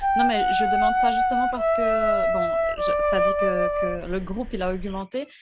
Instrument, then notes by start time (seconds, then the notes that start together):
flute
0.00 G5
0.31 F#5
1.54 E5
2.76 D5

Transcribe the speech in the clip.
Non, mais je demande ça justement parce que, bon, tu as dit que, que le groupe, il a augmenté,